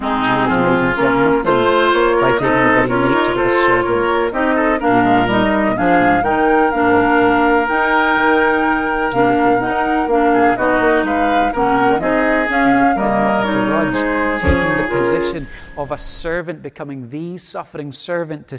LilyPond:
<<
  \new Staff \with { instrumentName = "flute" } { \time 4/4 \tempo 4 = 125 gis'2 ais'4 c''4 | cis''4 dis''4 cis''4 c''4 | cis''4 dis''4 f''4 dis''4 | f''4 g''4 f''2 |
g''2. f''4 | fis''4 f''4 dis''4 f''4 | fis''4 dis''4 f''4 dis''4 | cis''4 c''4 cis''4 ais'4 | }
  \new Staff \with { instrumentName = "oboe" } { \time 4/4 dis'4 f'2 c''4~ | c''8 ais'8 a'4 ais'4 a'4 | ais'4 g'8 a'8 ais'2 | gis'4 ais'2.~ |
ais'1~ | ais'4. gis'8 fis'4 b'4 | ais'4 gis'2 ais'4~ | ais'4 gis'2. | }
  \new Staff \with { instrumentName = "clarinet" } { \time 4/4 c'2 cis'4 f'4~ | f'4 dis'4 f'2~ | f'4 dis'4 d'4 dis'4 | d'4 dis'4 d'2 |
dis'2. d'4 | dis'4 d'4 dis'2 | cis'4 dis'4 cis'4 ais4 | dis'2 cis'8 dis'8 f'4 | }
  \new Staff \with { instrumentName = "bassoon" } { \time 4/4 gis4 f4 ais4 a4 | ais4 c'4 cis'8 dis'8 f'4 | ais4 c'4 ais8 gis8 g4 | f4 dis4 ais2 |
dis'4 dis2 ais4 | dis'4 ais4 b8 ais8 gis4 | ais4 c'4 cis'4 g4~ | g4 gis4 f4 cis4 | }
>>